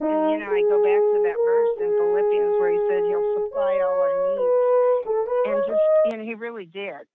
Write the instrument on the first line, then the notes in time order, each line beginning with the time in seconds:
horn
0.00 D#4
0.47 G#4
1.34 A#4
1.77 G#4
3.51 C#5
4.37 B4
5.05 A4
5.26 B4
5.46 C#5
5.69 D#5